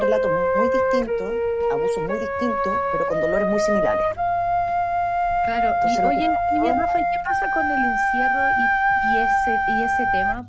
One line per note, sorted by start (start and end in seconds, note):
0.00 1.03 C5
1.06 2.08 A#4
2.08 3.09 C#5
3.09 4.13 D#5
4.16 7.24 F5
7.24 10.34 G5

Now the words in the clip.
relatos muy distintos, abusos muy distintos, pero con dolores muy similares. Claro, Entonces, y lo que oye, oye, Rafa, ¿y qué pasa con el encierro y, y ese y ese tema?